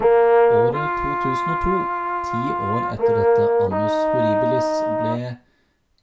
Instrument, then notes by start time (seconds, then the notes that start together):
trombone
0.00 A#3
0.73 F4
2.98 A#3
3.70 D#4